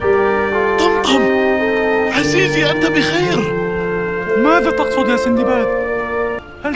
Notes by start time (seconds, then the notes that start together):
0.00 G3 G4 A#4 D5
0.52 F4 A4
1.06 C4 D#4 G4 D#5
1.58 A4
2.12 D3 F4 A#4 D5
2.68 D#3
3.21 F3 A4 C5
4.24 A3 C5
5.36 A#3 D5
5.87 A#4